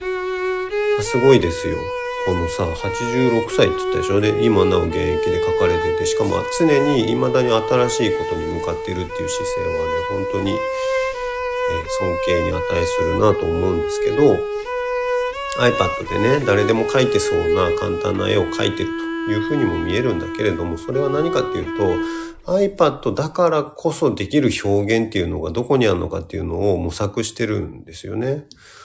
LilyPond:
\new Staff \with { instrumentName = "violin" } { \time 4/4 \tempo 4 = 86 fis'4 gis'8 ais'8 b'2 | ais'4 fis'4 gis'4 a'4~ | a'4 b'4 a'2~ | a'4 b'2 c''4 |
b'4 c''4 b'4 gis'4~ | gis'4 b'4 cis''4 b'8 fis'8 | gis'2 e'2~ | e'2 fis'4 e'4 | }